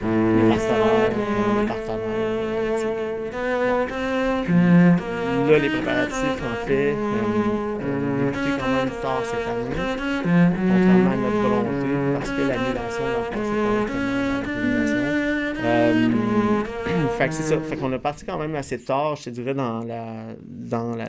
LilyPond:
\new Staff \with { instrumentName = "cello" } { \time 4/4 \tempo 4 = 108 a,4 a4 gis4 a4~ | a2 b4 c'4 | f4 ais4 dis'8 d'8 c'8 ais8 | gis2 cis4 cis'8 c'8 |
ais4. c'8 cis'8 f8 fis4 | gis4 cis4 cis'8 c'8 ais4 | gis4 cis'4 d'2 | dis'4 gis4 ais4 dis4 | }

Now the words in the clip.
les partenaires. Euh, les partenaires. bon. Puis là, les préparatifs, en fait, ont débuté quand même tard cette année contrairement à notre volonté, parce que l'annulation de l'an passé quand même fait mal à l'organisation. Mm. Euh, fait que c'est ça. Fait qu'on a parti quand même assez tard, je te dirais, dans la, dans la,